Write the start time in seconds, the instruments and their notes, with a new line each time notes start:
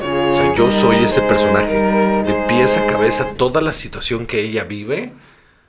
0.00 cello C#3, horn F4, flute G#4, violin C#5
0.54 cello G3, horn D#4, flute A#4, violin D#5
1.10 cello G#3, flute G#4, violin C5
1.66 cello G3, violin A#4, flute A#4
2.24 cello G#3, flute G#4, violin C5